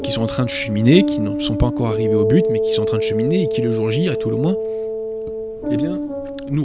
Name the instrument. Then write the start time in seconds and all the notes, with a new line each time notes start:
tuba
0.00 C#4
0.90 D4
1.87 A3
5.62 D4
6.06 C#4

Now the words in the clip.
qui sont en train de cheminer, qui ne sont pas encore arrivées au but, mais qui sont en train de cheminer et qui le jour J, à tout le moins, eh bien, nous